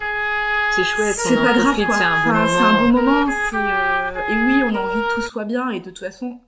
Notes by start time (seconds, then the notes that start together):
0.00 G#4
1.17 A#4
1.79 G#4
2.33 C5
2.96 A#4
3.26 G#4
3.52 G4
4.14 G#4
4.73 A#4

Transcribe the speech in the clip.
C'est chouette, c'est pas grave c'est un bon Enfin, moment. c'est un bon moment. C'est euh, et oui, on a envie que tout soit bien et de toute façon,